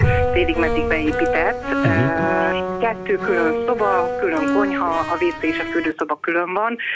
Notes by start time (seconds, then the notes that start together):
0.02 B3
0.53 A#3
1.08 B3
1.62 C#4
2.18 F#3
3.25 A#3
3.78 B3
4.33 C#4
4.91 D#4
5.41 E4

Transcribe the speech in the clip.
félig meddig beépített. Uh-huh. Kettő külön szoba, külön konyha, a WC és a fürdőszoba külön van.